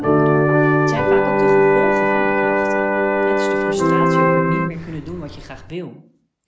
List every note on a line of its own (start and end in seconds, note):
0.00 0.98 D3
0.00 0.47 A3
0.00 0.96 F#4
0.00 0.96 D5
0.51 3.77 D4
0.96 3.77 G3
0.96 4.71 G4
0.96 3.77 B4
3.77 4.71 E3
3.77 4.71 C4
3.77 4.73 C5